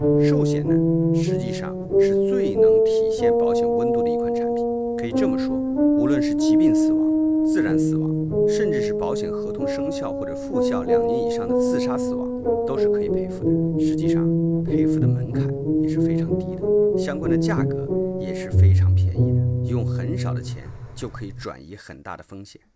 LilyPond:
\new Staff \with { instrumentName = "tuba" } { \time 4/4 \tempo 4 = 94 d4 e4 fis4 g4 | a4 ais2. | c'4 d'4 dis'2 | dis4 gis2 cis'4~ |
cis'8 b8 ais4 b4. ais8 | gis8 fis8 e8 dis8 e4 dis8 b,8 | cis8 dis8 e8 fis8 gis8 fis8 e8 cis8 | fis4 fis,4 b,2 | }